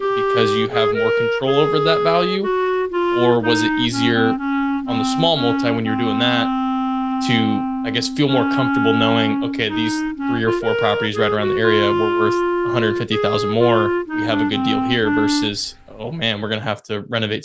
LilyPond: \new Staff \with { instrumentName = "clarinet" } { \time 4/4 \tempo 4 = 124 g'4. gis'8 ais'4 gis'4~ | gis'4 fis'4 f'4 dis'4 | cis'8 c'8 cis'4 c'4 cis'4 | c'1~ |
c'4 cis'2. | dis'4 cis'8 f'8 ais'4 gis'8 fis'8 | f'2. gis'4 | f'4 dis'8 d'8 c'4 d'4 | }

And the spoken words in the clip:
because you have more control over that value? Or was it easier on the small multi when you're doing that to, I guess, feel more comfortable knowing, okay, these three or four properties right around the area were worth 150,000 more. We have a good deal here versus, oh man, we're going to have to renovate